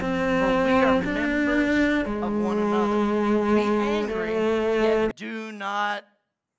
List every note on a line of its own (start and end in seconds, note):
0.00 1.02 C4
1.04 2.05 D4
2.05 4.08 G#3
4.08 5.10 A3